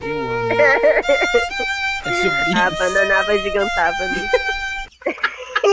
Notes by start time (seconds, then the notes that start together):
0.01 A#4
1.02 F5
1.50 G5
2.04 F5
2.55 D#5
3.60 F5
3.84 G5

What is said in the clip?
Eu amo. É sobre a isso. A bananava gigantava-me.